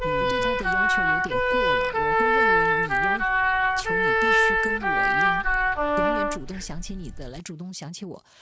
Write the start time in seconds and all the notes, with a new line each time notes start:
0.00 B4
0.63 F#4
1.30 B4
1.93 A4
2.89 G4
3.18 F#4
3.84 A4
4.81 G4
5.44 F#4
5.75 D4